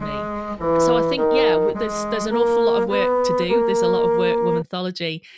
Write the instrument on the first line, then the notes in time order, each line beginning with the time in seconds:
bassoon
0.00 G#3
0.59 E3
1.16 D#3
1.74 G#3
2.29 A#3
2.88 B3
3.48 A#3